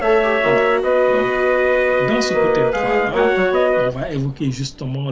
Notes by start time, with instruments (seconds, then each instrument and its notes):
0.00 bassoon A3, viola A4, clarinet C#5, trumpet E5
0.23 viola G4
0.41 bassoon A#3, viola F#4
0.83 bassoon B3, clarinet B4, trumpet D#5
2.33 bassoon A#3
2.71 bassoon G#3, viola G#4, trumpet F5
3.11 bassoon A#3, viola F#4, clarinet C#5, trumpet F#5
3.36 bassoon F#3
3.50 bassoon B3, trumpet D#5
3.70 clarinet B4